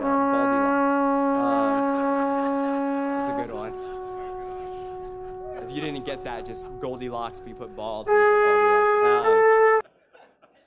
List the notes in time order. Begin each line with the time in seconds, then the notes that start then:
0.00 C#4
3.46 F#4
8.07 G#4
9.24 A4